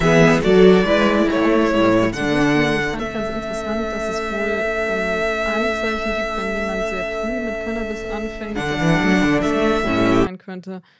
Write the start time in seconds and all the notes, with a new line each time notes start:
0.00 E3 B3 G#4 E5
0.41 F#3 F#4 A4 D5
0.83 G#3 E4 B4
1.27 A3 A4 C#5
1.74 A2
2.12 D3 D4 F#5
2.98 A3 C#4 E5
8.54 D3 D4 F#5
8.79 E3
9.01 F#3
9.21 D3
9.41 A3 E5
9.84 A2 C#4
10.10 G4